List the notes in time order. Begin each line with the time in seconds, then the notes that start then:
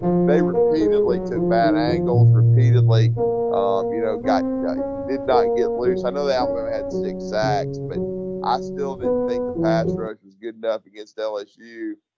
0.01 F3
0.53 A#3
0.79 G#3
1.07 F#3
1.34 F3
1.60 D#3
1.87 F3
2.12 A#2
3.16 A#3
4.23 C4
4.76 C#4
5.30 A#3
5.84 F#3
6.39 C#4
6.91 F#3
7.42 C#3
7.94 F#3
9.02 B3
9.55 E3
9.85 F#3